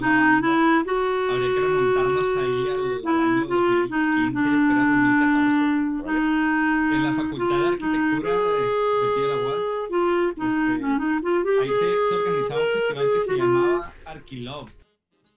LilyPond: \new Staff \with { instrumentName = "clarinet" } { \time 4/4 \tempo 4 = 139 dis'4 e'4 fis'2~ | fis'2. e'4 | f'4 dis'4 d'2~ | d'2 dis'2~ |
dis'4 f'4 dis'4 gis'4~ | gis'2. f'4 | dis'4 cis'8 dis'8 f'8 g'8 gis'4~ | gis'4 ais'4 gis'8. fis'16 f'4 | }